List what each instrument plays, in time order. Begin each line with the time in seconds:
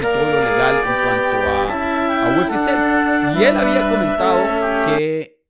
0.00 bassoon A#3, cello A#4, oboe D5, clarinet F5
0.43 cello G#4
0.82 bassoon B3, cello G4, clarinet G5
1.67 bassoon C#4, cello E4, oboe E5, clarinet A5
2.08 clarinet G5
2.47 cello D4, bassoon D4, oboe A4, clarinet F#5
3.32 bassoon G3, oboe B4, clarinet E5
4.17 bassoon A3, cello C#4, oboe A4
4.60 oboe G4